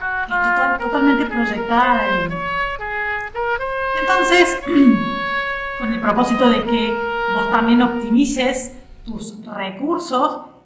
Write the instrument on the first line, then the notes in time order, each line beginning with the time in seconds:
oboe
0.00 F#4
0.29 F4
0.79 A#4
1.29 G#4
1.55 A#4
1.82 C5
2.29 C#5
2.79 G#4
3.34 A#4
3.59 C5
4.61 C#5
6.16 D#5
6.65 A#4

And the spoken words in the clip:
es totalmente proyectada a la vida. Entonces, con el propósito de que vos también optimices tus recursos,